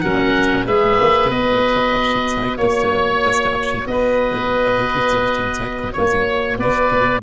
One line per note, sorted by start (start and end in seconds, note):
0.00 0.66 F#3
0.00 0.68 C#4
0.00 0.66 A#4
0.00 0.64 F#5
0.66 0.97 G#3
0.66 1.31 G#4
0.66 2.57 B4
0.66 1.30 E5
1.00 1.29 A#3
1.29 2.57 B3
1.29 7.19 F#4
1.29 2.57 D#5
2.57 3.84 A#3
2.57 3.84 C#5
2.57 3.87 C#5
3.86 5.94 B3
3.86 5.92 B4
3.86 5.93 D#5
5.92 6.57 A#3
5.92 6.56 C#5
5.92 6.57 C#5
6.57 7.19 B3
6.57 7.19 B4
6.57 7.19 D5